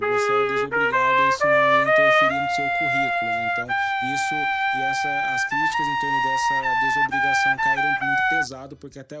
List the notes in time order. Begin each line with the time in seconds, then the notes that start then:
0.01 G#4
0.71 A#4
0.91 C5
1.40 D5
1.85 D#5
2.30 F5
3.67 G5
5.50 A5
5.72 A#5
6.62 A5
7.10 G5
7.57 A5
7.76 G5
8.00 F#5